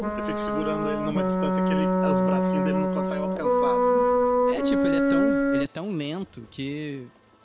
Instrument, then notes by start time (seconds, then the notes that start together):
bassoon
0.00 G#3
1.13 F#3
3.41 B3
4.55 C#4